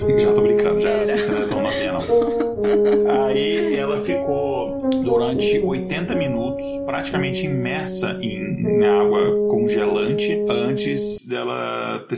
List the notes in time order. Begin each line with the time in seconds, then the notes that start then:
0.00 G#3
1.53 C#4
2.08 A#3
2.55 G#3
4.06 C#4
4.82 C4
5.07 A#3
5.36 G#3
5.59 F#3
6.10 C#4
7.11 F#3
8.63 G#3